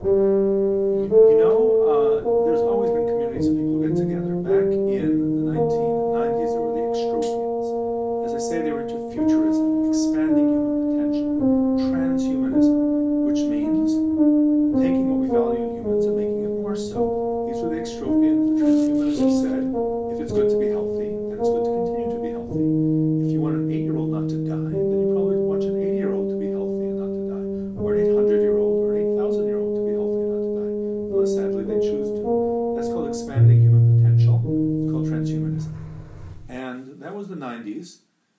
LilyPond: \new Staff \with { instrumentName = "tuba" } { \time 4/4 \tempo 4 = 54 g4 a4 ais4 dis8 f8 | g8 dis8 ais2.~ | ais16 dis'4 d'4 c'4 d'8.~ | d'16 dis'8 d'8 c'8 ais8 gis4 ais8.~ |
ais16 dis'8 d'8 c'8 ais8 gis4 ais8.~ | ais16 dis2 g4.~ g16~ | g4 gis2. | g8 gis8 ais4 ais,4 dis4 | }